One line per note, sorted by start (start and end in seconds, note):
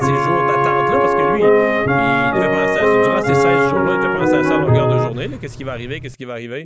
0.00 0.93 C#3
0.00 1.39 F4
0.00 2.32 G#4
0.00 1.40 C#5
0.93 1.37 C#4
1.37 1.83 G#3
1.37 1.85 C4
1.37 1.87 D#5
1.85 2.31 C#3
1.85 2.78 C#4
1.85 2.32 F5
2.32 2.78 F#3
2.32 2.79 A#4
2.32 3.23 D#5
2.78 3.25 G#3
2.78 3.25 C4
2.78 3.72 G#4
3.23 3.72 C#3
3.23 4.18 C#4
3.23 3.69 F5
3.72 4.17 F#3
3.72 5.12 F#4
3.72 4.19 A#4
4.17 4.63 D#3
4.17 4.41 B3
4.17 4.66 B4
4.41 4.64 C#4
4.65 5.14 B2
4.65 5.11 D#4
4.65 5.13 G#4